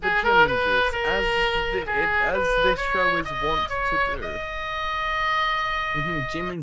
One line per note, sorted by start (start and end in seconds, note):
0.02 0.23 G#4
0.23 0.47 A#4
0.47 0.92 B4
0.92 1.85 A#4
1.86 2.32 G#4
2.33 2.76 B4
2.76 3.23 C#5
3.24 3.69 D#5
3.69 4.15 C#5
4.21 6.53 D#5